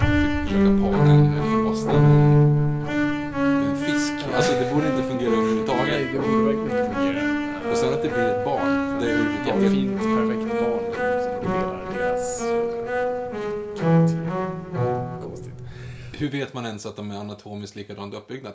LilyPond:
\new Staff \with { instrumentName = "double bass" } { \time 4/4 \tempo 4 = 126 d'4 g4 d4 a4 | d2 d'4 cis'4 | d'4 b4 c'4 a4 | e'4 a4 b8 cis'8 d'4 |
ais4 b4 cis'4 d'4 | g4 a4 ais4 b4 | fis4 b4 ais4 b4 | gis4 e4 fis4 b,4 | }